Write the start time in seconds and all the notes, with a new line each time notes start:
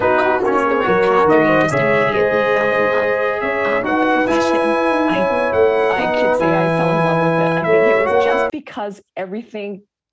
0.00 B3 D#4 F#4 B4
0.42 A#3 C#4 C#5
0.66 G#4
0.83 F#3 F#4 A#4
1.24 D#3 D#5
1.45 C5
1.70 C#3 G#4 C#5 E5
2.12 G#3 C5 D#5
3.40 C#4 C#5 E5
3.82 D#4 F#4 B4 F#5
4.26 E4 G#5
4.90 D#4
5.12 C#4 C#5
5.29 B3
5.52 A3 F#5
5.96 B3 D#4 B4
6.38 E3 E4 G#5
7.63 A3 C#5 E5
8.04 A#3 F#4 F#5
8.29 E4